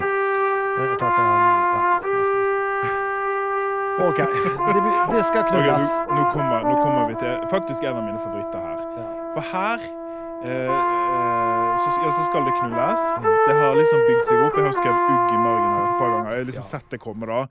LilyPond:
\new Staff \with { instrumentName = "trombone" } { \time 4/4 \tempo 4 = 118 g'2 f'2 | g'1~ | g'4 f'4 e'2 | f'8 e'8 d'4 e'2~ |
e'1~ | e'4 f'2.~ | f'4 e'4 a'4 ais'4 | a'8 g'8 f'2. | }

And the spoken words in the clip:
da. Men det er klart det han jo Ja, hva skal vi si. Ok, det, det skal nå, knulles. nå, kommer, nå kommer vi til faktisk en av mine favoritter her. Ja. For her eh, eh, så, ja, så skal det knulles. Mm. Det har liksom bygd seg opp. Jeg har jo skrevet ugg i margen her et par ganger. Jeg har liksom Ja. sett det komme da.